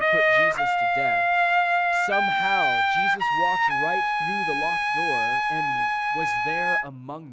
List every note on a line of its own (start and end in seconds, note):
0.00 0.53 D#5
0.57 2.11 F5
2.11 3.16 G5
3.19 3.70 A#5
3.70 6.85 G#5